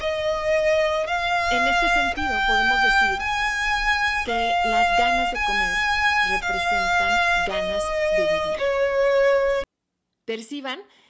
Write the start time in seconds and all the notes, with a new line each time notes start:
0.00 D#5
1.07 F5
2.16 G5
3.19 G#5
4.28 F5
5.34 G#5
6.41 F5
7.50 D#5
8.59 C#5